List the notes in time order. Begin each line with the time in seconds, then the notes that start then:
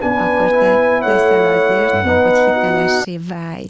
0.00 B3 D4 B4 G#5
0.51 E4
1.00 A3 C#5 F#5
2.03 B3 D#4 B4
2.54 F#4